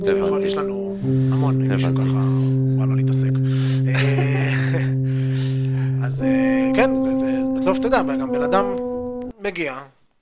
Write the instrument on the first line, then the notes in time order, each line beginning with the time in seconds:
tuba
0.00 G3
1.01 C3
6.20 C4
8.26 B3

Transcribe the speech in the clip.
הבנתי. יש לנו המון, אם מישהו. ככה בא לו להתעסק. אז אה, כן, זה, זה, בסוף אתה יודע, גם בן אדם מגיע,